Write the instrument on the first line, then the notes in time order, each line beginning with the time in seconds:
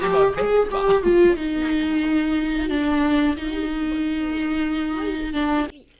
viola
0.00 G4
0.35 G#4
0.71 G4
1.03 F4
1.36 D#4
2.69 D4
3.36 D#4
5.33 D4